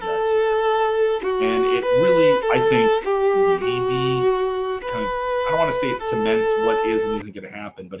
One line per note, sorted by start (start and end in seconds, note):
0.00 1.20 A4
1.23 1.82 F#4
1.82 2.42 B4
2.42 3.02 A4
3.04 3.61 G4
3.61 4.81 F#4
4.81 5.99 B4
5.99 7.19 A4